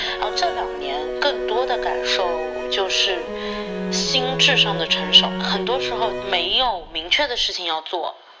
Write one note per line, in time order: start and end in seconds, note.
0.00 0.82 A#3
0.00 3.24 F#4
0.00 0.80 C#5
0.00 0.81 F#5
0.80 2.84 B3
0.80 4.85 B4
0.80 4.04 D#5
2.86 3.26 A#3
3.24 3.66 G#3
3.24 4.86 G#4
3.66 4.05 F#3
4.04 4.86 E3
4.04 5.67 C#5
4.85 5.68 F#3
4.85 6.51 F#4
4.85 5.66 A#4
5.67 6.51 B2
5.67 6.48 B4
5.67 6.50 D#5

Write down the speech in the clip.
然后这两年更多的感受就是心智上的成熟。很多时候没有明确的事情要做，